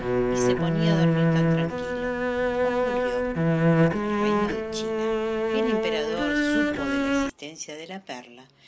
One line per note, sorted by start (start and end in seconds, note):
0.00 0.56 B2
0.57 1.69 E3
1.69 3.35 B3
3.35 3.91 E3
3.93 4.49 G#3
4.51 6.17 A3
6.17 6.73 D4
6.76 7.29 C#4